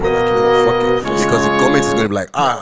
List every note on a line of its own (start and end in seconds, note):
0.00 1.02 B2
0.00 1.03 A#3
0.00 1.02 F#4
0.00 1.03 D#5
1.02 2.05 C#3
1.02 2.06 G#3
1.02 2.06 F4
1.02 2.06 C#5